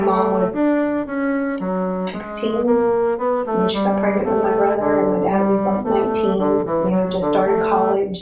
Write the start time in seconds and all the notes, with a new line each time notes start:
0.00 A3
0.53 D4
1.06 C#4
1.60 F#3
2.12 G#3
2.65 A#3
3.18 B3
3.46 A3
3.73 G3
4.24 A3
4.79 D3
5.30 G3
5.83 A3
6.38 D3
6.65 E3
6.91 F#3
7.20 D3
7.45 A3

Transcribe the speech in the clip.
mom was 16 when she got pregnant with my brother, and my dad was like 19, you know, just started college,